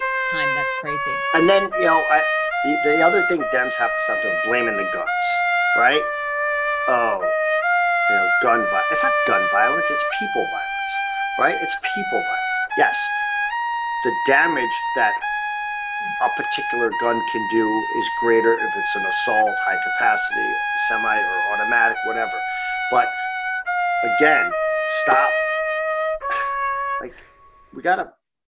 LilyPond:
\new Staff \with { instrumentName = "trumpet" } { \time 4/4 \tempo 4 = 71 c''4 cis''4 dis''4 f''4 | dis''2 f''4 d''4~ | d''8 dis''8 f''4 d''2 | g''2 fis''4 gis''4 |
ais''2 gis''2 | ais''2 gis''4 fis''4 | gis''2 fis''2 | f''4 dis''2 cis''4 | }